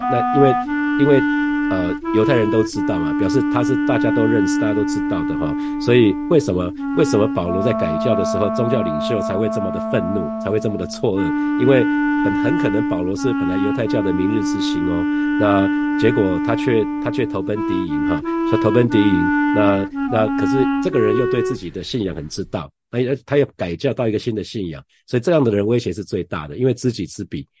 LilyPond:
\new Staff \with { instrumentName = "clarinet" } { \time 4/4 \tempo 4 = 89 b4 d'2 e'4 | d'1~ | d'2 cis'4 a4~ | a1~ |
a8 d'2. cis'8~ | cis'8 d'2.~ d'8~ | d'2 e'8 d'8 e'4 | d'4. cis'16 b16 cis'4 fis'4 | }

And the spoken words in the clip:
那因为因为呃，犹太人都知道嘛，表示他是大家都认识、大家都知道的哈。所以为什么为什么保罗在改教的时候，宗教领袖才会这么的愤怒，才会这么的错愕？因为本很可能保罗是本来犹太教的明日之星哦，那结果他却他却投奔敌营哈，说投奔敌营，那那可是这个人又对自己的信仰很知道，那他要改教到一个新的信仰，所以这样的人威胁是最大的，因为知己知彼。